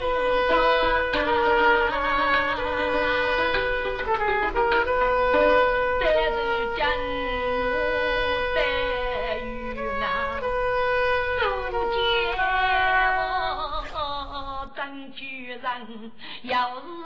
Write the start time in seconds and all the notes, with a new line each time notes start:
0.00 B4
1.26 A#4
1.91 C#5
2.57 B4
4.06 A4
4.18 G#4
4.54 A#4
4.85 B4
6.14 A#4
6.82 B4
9.76 C#5
10.41 B4
11.72 A#4
12.36 F#4